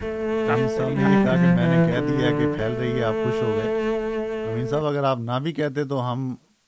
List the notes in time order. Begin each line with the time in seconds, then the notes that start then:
0.00 A3
0.95 G3
1.30 F3
1.60 E3
1.94 D3
2.58 A3